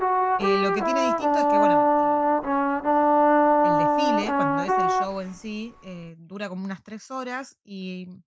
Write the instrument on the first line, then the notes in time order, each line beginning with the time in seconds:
trombone
0.00 F#4
0.42 G4
0.80 E4
1.21 D4
2.43 C#4
2.83 D4
4.26 C#4
4.67 F#4